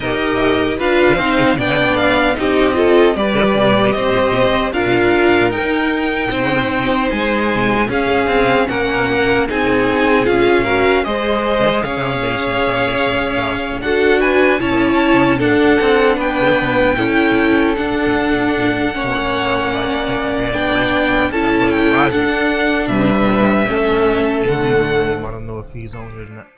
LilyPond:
<<
  \new Staff \with { instrumentName = "violin" } { \time 4/4 \tempo 4 = 76 dis''4 f''4 g''8 f''8 dis''4 | d''4 dis''4 f''4 g''4~ | g''4 gis''4 f''4 fis''4 | gis''4 f''4 dis''4 f''4~ |
f''4. fis''8 gis''8 a''4 fis''8~ | fis''8 g''2 fis''4.~ | fis''2 g''4 a''8 g''8 | fis''4 e''2 fis''4 | }
  \new Staff \with { instrumentName = "violin" } { \time 4/4 ais'4 b'8 c''8 d''4 g'8 a'8 | b'4 c''4 ais'2 | c''2 gis'4 ais'4 | gis'4. ais'8 c''4 cis''4~ |
cis''4. a'8 b'8 cis''4 a'8~ | a'8 b'4 a'2~ a'8 | cis''4 d''2 a'4~ | a'4 b'4 a'2 | }
  \new Staff \with { instrumentName = "viola" } { \time 4/4 g'4 f'8 dis'8 d'4 dis'8 f'8 | g'2 f'4 dis'4~ | dis'2 cis'2 | dis'4 f'8 fis'8 gis'2~ |
gis'4. fis'4 e'4 d'8~ | d'4. e'4 d'4. | cis'2 d'4 e'4 | d'2 cis'4 a4 | }
  \new Staff \with { instrumentName = "cello" } { \time 4/4 dis'4 d'8 c'8 b4 c'4 | g4 c'4 d'4 dis'4 | c'4 gis4 cis'8 c'8 ais4 | c'4 cis'4 gis4 cis'4~ |
cis'4. d'4 cis'4 d'8 | c'8 b4 cis'4 d'4. | ais2 b4 cis'4 | d'4 g4 a4 d4 | }
>>